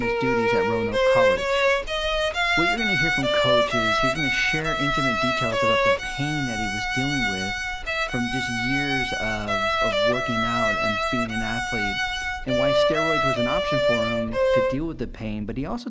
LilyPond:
\new Staff \with { instrumentName = "violin" } { \time 4/4 \tempo 4 = 130 ais'2 c''4 cis''4 | dis''4 f''4 fis''4 d''4 | e''4 fis''4 e''2 | cis''4 fis''2.~ |
fis''4 e''8 fis''2~ fis''8~ | fis''8 e''4 d''8 e''2~ | e''8 fis''2~ fis''8 d''4 | e''4 d''2 c''4 | }